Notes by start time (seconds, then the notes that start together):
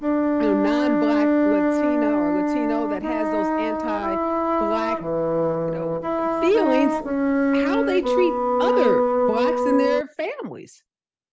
0.00 D4
3.02 D#4
4.01 E4
5.00 E3
6.01 E4
6.52 D#4
7.03 C#4
8.01 B3